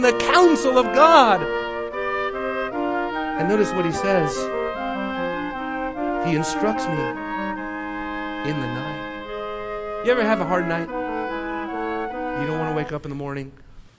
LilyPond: <<
  \new Staff \with { instrumentName = "flute" } { \time 4/4 \tempo 4 = 149 d''4. dis''8 f''4 d''4~ | d''4.~ d''16 dis''4 f''4 g''16~ | g''8. gis''4 g''4 dis''4 f''16~ | f''16 g''8 gis''4 g''4 f''4 g''16~ |
g''4~ g''16 gis''8 ais''4 gis''4~ gis''16~ | gis''2. dis''4~ | dis''4 e''2 fis''4 | gis''4 fis''2 gis''4 | }
  \new Staff \with { instrumentName = "oboe" } { \time 4/4 ais'2 c''4 ais'4~ | ais'8. d''4 c''4 ais'4~ ais'16~ | ais'8. dis''4 d''4 c''4~ c''16~ | c''2.~ c''16 ais'8.~ |
ais'8. c''4 cis''4 c''4~ c''16~ | c''1~ | c''4 cis''4 gis'4 b'4~ | b'4 cis''4 b'2 | }
  \new Staff \with { instrumentName = "clarinet" } { \time 4/4 f'1~ | f'8. g'2 f'4 dis'16~ | dis'4~ dis'16 f'8 g'2 c'16~ | c'4~ c'16 d'8 dis'4 f'4 dis'16~ |
dis'1~ | dis'2. gis'4~ | gis'2 e'4 dis'4 | e'2 dis'4 b4 | }
  \new Staff \with { instrumentName = "bassoon" } { \time 4/4 ais,4 ais4 a4 ais4~ | ais8. b4 c'4 d'4 dis'16~ | dis'16 d'8 c'4 b4 c'8 ais8 gis16~ | gis16 g8 f4 c'4 d'4 dis'16~ |
dis'16 d'8 c'8 ais8 gis8 g8 gis4~ gis16~ | gis1~ | gis4 cis'2 b8 a8 | gis4 a4 b4 e4 | }
>>